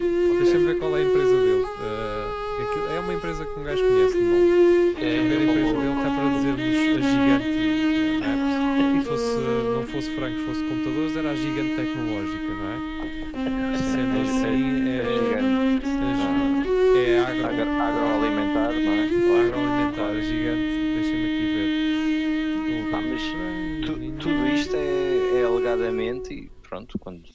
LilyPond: \new Staff \with { instrumentName = "viola" } { \time 4/4 \tempo 4 = 73 f'4 fis'4 gis'2~ | gis'8 fis'8 f'4 dis'4 cis'4 | dis'8 cis'8 dis'4 cis'4 ais4 | dis'1~ |
dis'16 c'2 ais8 c'8 cis'8.~ | cis'16 fis'8 f'16 dis'16 d'4. dis'8 f'8 d'16~ | d'16 dis'2.~ dis'8.~ | dis'4. d'8 fis'2 | }